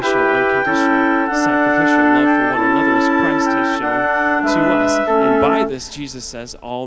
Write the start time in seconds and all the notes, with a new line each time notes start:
0.00 E4 G4 B4 G5
0.65 C#4 E4 A4
1.26 D4 F#5
2.23 G5
2.53 C#4 E4 A5
3.45 G5
3.80 D4 F#5
4.41 G#3 B4 E5
5.06 A3 C#4 A4